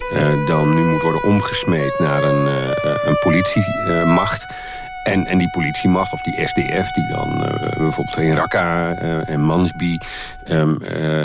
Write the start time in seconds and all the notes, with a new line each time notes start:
0.00 B4
1.77 C#5
2.65 D5
3.53 E5
4.39 F#5